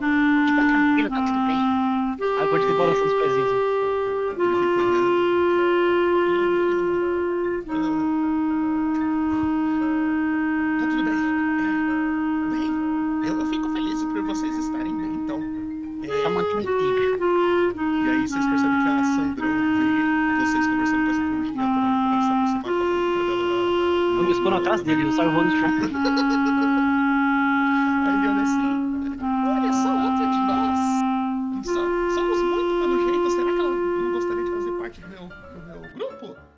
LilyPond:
\new Staff \with { instrumentName = "clarinet" } { \time 4/4 \tempo 4 = 55 d'4 c'4 g'2 | f'2. dis'4~ | dis'1~ | dis'2~ dis'8. gis'8 fis'8 f'16~ |
f'16 dis'8 cis'4 dis'2 c'16~ | c'8. f'2 dis'4 cis'16~ | cis'2~ cis'8. c'4~ c'16~ | c'4 f'2. | }